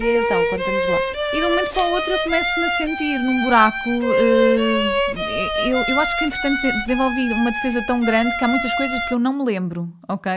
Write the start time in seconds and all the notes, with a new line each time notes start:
0.00 A#4
0.57 C5
1.14 D5
1.74 D#5
2.28 F5
2.86 G5
4.01 C5
4.57 C#5
5.16 D#5
5.72 F5
6.30 F#5
6.87 G#5
8.01 F5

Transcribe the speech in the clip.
E então, conta-nos lá. E de um momento para o outro eu começo-me a sentir num buraco. Uh, eu, eu acho que, entretanto, desenvolvi uma defesa tão grande que há muitas coisas de que eu não me lembro, ok?